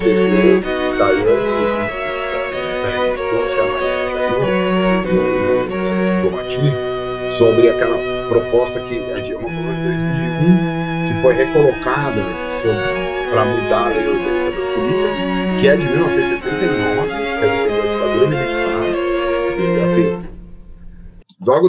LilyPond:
<<
  \new Staff \with { instrumentName = "violin" } { \time 4/4 \tempo 4 = 95 cis''4 dis''8 fis''8 e''2 | dis''4 cis''4 dis''4 cis''4 | b'4 cis''4 dis''2~ | dis''2. gis''4~ |
gis''1 | fis''8 gis''2~ gis''8 ais''4~ | ais''4 gis''4 fis''4 f''4 | dis''4 f''8. dis''16 cis''4 c''4 | }
  \new Staff \with { instrumentName = "violin" } { \time 4/4 a'8 gis'8 fis'4 b'4 cis''4~ | cis''8 b'8 ais'8 cis''4 b'4 ais'8 | fis'4 ais'4 b'2~ | b'1~ |
b'2. cis''4~ | cis''4 dis''4 cis''2~ | cis''2 gis'4. ais'8 | c''2~ c''8 ais'4 a'8 | }
  \new Staff \with { instrumentName = "viola" } { \time 4/4 fis'8 e'8 dis'4 gis'4 fis'4~ | fis'2.~ fis'8. e'16 | dis'4 fis'2.~ | fis'2. e'4~ |
e'1 | fis'2 f'4 fis'4 | cis'8 dis'8 f'4 dis'4 gis'16 cis'16 gis'8~ | gis'8 fis'8 f'2. | }
  \new Staff \with { instrumentName = "cello" } { \time 4/4 fis4 b8 ais8 gis4 ais4 | b4 ais4 b4 fis4 | b,4 fis4 b,2~ | b,2. e4~ |
e2 e'8 dis'8 cis'8 b8 | ais4 b8 gis8 cis'8 b8 ais8 gis8 | fis4 cis'4 c'4 cis'4 | gis4 a4 ais4 f4 | }
>>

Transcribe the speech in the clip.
texto, eu, Tayane, e, é, Tayane Mendonça e a Mariana Janot, no, no, no Le Monde Diplomatique, sobre aquela proposta que é de, uma proposta de 2001 que foi recolocada para mudar a lei orgânica das polícias, que é de 1969, que é do tempo da ditadura militar, assim, logo